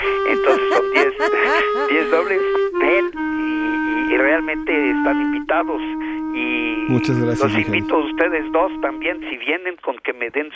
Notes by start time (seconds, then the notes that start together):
0.02 G4
1.14 G#4
2.33 G4
2.71 F4
3.13 D#4
4.67 D4
5.44 D#4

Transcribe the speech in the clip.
Entonces son 10 10 dobles. Ven y, y, realmente están invitados. Y Muchas gracias, los invito a ustedes dos también si vienen con que me den